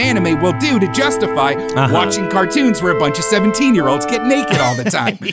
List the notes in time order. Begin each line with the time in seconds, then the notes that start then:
0.00 A2 C4 E4 A4
0.93 A3
1.83 G#3 E4 B4 E5
2.80 A3 A4 C5
3.76 D4 D5 F#5